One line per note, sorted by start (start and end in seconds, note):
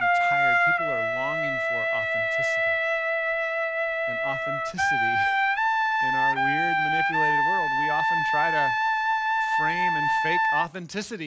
0.00 0.78 F5
0.78 4.73 E5
4.77 5.56 G5
5.56 6.35 A5
6.36 7.12 G5
7.12 10.67 A5